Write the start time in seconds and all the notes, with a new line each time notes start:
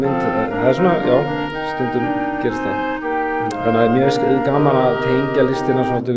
0.00 F3 C4 A4 F5
0.49 A#3 D4 A#4
0.75 C4 D#4
0.99 D4 F4
1.25 A#3 D4
1.50 D#4 G5
2.00 D4
2.47 C4 C5 G#5
3.01 A#3 G4 G5
3.49 G#3 C5 F5
4.00 A#3 D4 A#4
4.49 D#3 G4 D#5
5.50 D#4 G5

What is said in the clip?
mynd. Það er svona, já, stundum gerist það. Þannig að mér er gaman að tengja listina svona